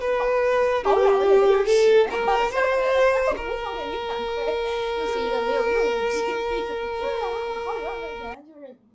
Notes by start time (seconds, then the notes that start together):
0.00 B4
0.83 G4
1.66 A4
2.10 A#4
2.51 C5
3.36 A#4